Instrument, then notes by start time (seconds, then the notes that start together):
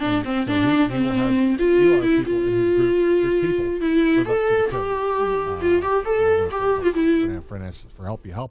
viola
0.00 D4
0.24 C4
0.47 D4
0.89 C4
1.59 F4
2.02 E4
2.25 F4
3.81 E4
4.25 A4
4.71 G4
5.61 F4
5.82 G4
6.04 A4
6.51 G4
6.82 F4
6.94 E4